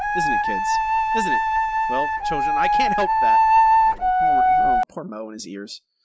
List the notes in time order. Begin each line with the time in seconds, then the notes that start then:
0.00 G#5
0.43 A5
2.20 G#5
3.06 A5
3.98 F#5